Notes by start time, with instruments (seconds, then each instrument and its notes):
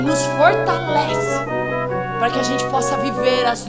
0.00 tuba C#4, horn C#5, trumpet G#5
0.06 trombone E4
0.46 tuba A3
0.66 tuba A#3, trumpet F#5
0.84 tuba F#3, trombone D#4, horn A#4
1.06 tuba G#3, horn B4, trumpet E5
1.25 tuba A#3, trombone C#4, horn C#5
1.46 tuba B3, trombone D#4, horn F#4, trumpet D#5
1.68 trombone E4, horn B4
1.89 tuba F#3, trombone F#4, trumpet C#5
2.11 horn A#4
2.31 tuba B3, horn B4, trumpet D#5
2.72 tuba A#3, trumpet C#5, horn C#5
3.13 tuba B3, horn B4, trumpet D5